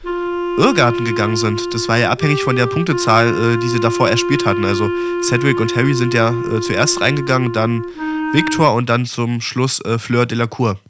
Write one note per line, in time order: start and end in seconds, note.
0.03 2.17 F4
2.17 2.88 G4
2.88 7.94 F4
7.94 8.65 D#4